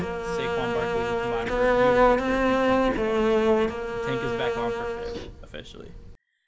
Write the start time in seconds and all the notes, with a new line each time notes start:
0.00 A#3
1.49 B3
2.19 C4
2.96 A3
3.68 A#3